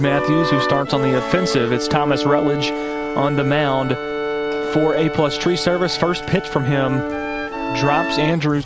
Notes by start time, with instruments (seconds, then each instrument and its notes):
0.00 bassoon B3, horn D4, clarinet F#4, oboe D5
0.84 bassoon A3, horn C#4, clarinet A4, oboe E5
1.68 horn D4, bassoon D4, oboe F#5
3.32 bassoon D3
6.70 bassoon D4
7.11 oboe G5
7.50 bassoon C#4, horn E4, oboe A5